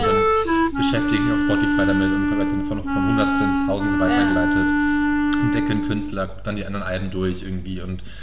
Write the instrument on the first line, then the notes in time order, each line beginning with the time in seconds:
clarinet
0.01 A4
0.45 E4
0.72 C#4
0.92 D4
2.83 C#4
3.76 D4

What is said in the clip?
und dann beschäftige ich mich auf Spotify damit und werde dann von, vom Hundertsten ins Tausendste weitergeleitet. Entdecke einen Künstler, gucke dann die anderen Alben durch irgendwie und